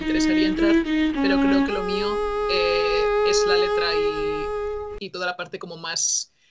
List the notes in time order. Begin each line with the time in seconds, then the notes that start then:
0.00 D#4
0.57 E4
0.85 D#4
1.14 C#4
1.68 G#4